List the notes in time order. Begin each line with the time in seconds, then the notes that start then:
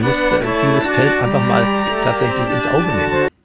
0.00 B3 D4 B4 F#5
0.40 A3 E4 C#5 A5
0.81 D4 F#4 D5
1.24 G3 G4 A#5
1.88 A3
2.07 A#3
2.28 C4
2.46 D4 A5
2.91 D3 F#4
3.10 C5